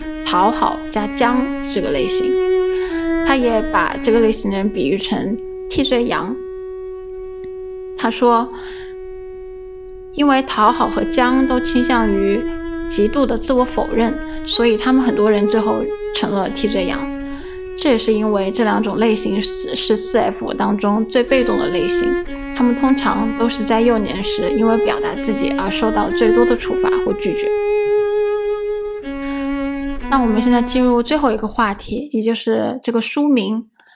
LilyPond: \new Staff \with { instrumentName = "viola" } { \time 4/4 \tempo 4 = 62 dis'4 cis'4 fis'4 e'8 dis'8 | cis'8 fis'2.~ fis'8~ | fis'2. e'4~ | e'2 dis'4 gis'4~ |
gis'4 cis'4 fis'2~ | fis'2 f'4 cis'4~ | cis'4 gis'4 cis'8 dis'8 f'8 fis'8 | gis'2 cis'4 b4 | }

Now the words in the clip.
讨好加僵这个类型。他也把这个类型的人比喻成替罪羊。他说，因为讨好和僵都倾向于极度的自我否认，所以他们很多人最后成了替罪羊。这也是因为这两种类型是是四 F 当中最被动的类型，他们通常都是在幼年时因为表达自己而受到最多的处罚或拒绝。那我们现在进入最后一个话题，也就是这个书名